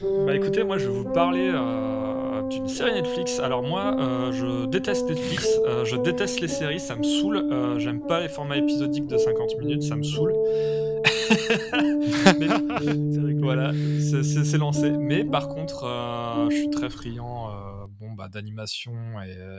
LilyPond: \new Staff \with { instrumentName = "tuba" } { \time 4/4 \tempo 4 = 114 g2 c'2~ | c'4~ c'16 b2 c'8.~ | c'4~ c'16 b4 a4 b8.~ | b16 cis'4 d'2 cis'8.~ |
cis'16 d'4 a4 d4 a8.~ | a2~ a16 d'4.~ d'16~ | d'16 d2.~ d8. | d'4 cis'2 d'4 | }